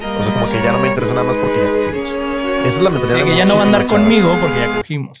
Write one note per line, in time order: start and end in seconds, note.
0.00 0.96 G3
0.00 0.99 A#3
0.00 0.97 A#4
0.00 0.49 D#5
0.51 0.97 C#5
0.96 1.92 G#3
0.96 1.93 D#4
0.96 2.43 G#4
0.96 1.93 B4
1.92 2.89 A#3
1.92 2.90 C#4
1.92 2.90 C#5
2.43 3.88 F#4
2.91 3.88 B3
2.91 4.81 B3
2.91 3.87 D#5
3.87 4.81 G#3
3.87 4.81 G#4
3.87 4.81 F5